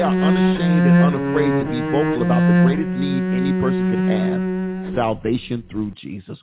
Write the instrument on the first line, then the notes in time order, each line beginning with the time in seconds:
cello
0.00 F#3
0.58 F3
1.12 C#3
1.65 D#3
2.18 F3
2.75 F#3